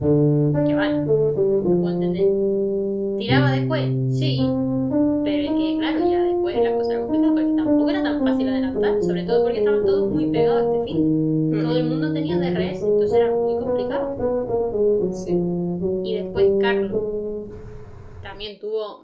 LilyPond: \new Staff \with { instrumentName = "tuba" } { \time 4/4 \tempo 4 = 110 d4 d'4 a8 g8 f4 | g2 c2 | c'4 d'4 dis'4 f'4 | ais4 dis'4 d'4 c'4 |
gis8 f8 ais8 gis8 g8 dis8 ais4 | dis2~ dis8 f8 fis8 gis8 | ais4 b8 cis'8 b8 ais8 gis8 fis8 | f4 fis4 g4 gis4 | }